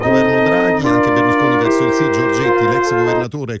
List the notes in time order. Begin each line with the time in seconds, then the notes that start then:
0.00 C4 D#4 A4 D#5
0.81 D4 F4 A#4 D5
1.61 E4 G4 C5
2.44 F4
2.83 A4
3.05 D#4